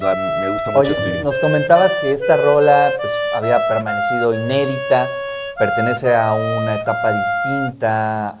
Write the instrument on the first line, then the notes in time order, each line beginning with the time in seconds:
clarinet
0.00 E5
0.82 D5
1.28 C5
1.73 D5
2.19 B4
2.58 C5
2.98 D5
3.40 E5
3.85 F5
4.30 C#5
5.56 F5
6.03 D#5
6.85 F5